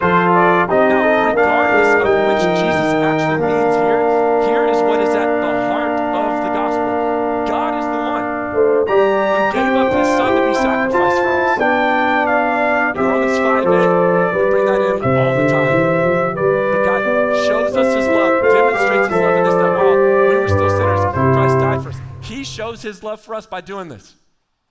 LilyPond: <<
  \new Staff \with { instrumentName = "trumpet" } { \time 4/4 \tempo 4 = 88 c''8 d''8 dis''4 f''4 g''4~ | g''4 f''2.~ | f''1~ | f''4 ais''4 g''2 |
a''4 g''4 f''4 e''4 | d''2 e''2 | d''2 e''4 f''4 | e''8 d''2~ d''8 c''4 | }
  \new Staff \with { instrumentName = "horn" } { \time 4/4 a'4 g'8 a'8 ais'2~ | ais'1~ | ais'1~ | ais'8 c''8 d''4 c''2~ |
c''4 d''2 c''4~ | c''4 b'4 c''2 | b'4 d''4 c''4. b'8 | c''2 b'4 g'4 | }
  \new Staff \with { instrumentName = "trombone" } { \time 4/4 f'4 dis'4 d'4 dis'4~ | dis'4 d'2.~ | d'1~ | d'4 g'4. f'8 g'8 e'8 |
f'8 e'8 d'2 g'4 | a'4 g'2.~ | g'2. f'8 g'8 | a'4 g'4. f'8 e'4 | }
  \new Staff \with { instrumentName = "tuba" } { \time 4/4 f4 c'4 ais8 gis8 g8 f8 | dis4 ais2.~ | ais1~ | ais8 a8 g4 c'8 d'8 e'8 c'8 |
f'4 b2 c'4 | f4 g4 c8 d8 e8 f8 | g4 b4 c'8 e'8 a8 g8 | f4 g4 g,4 c4 | }
>>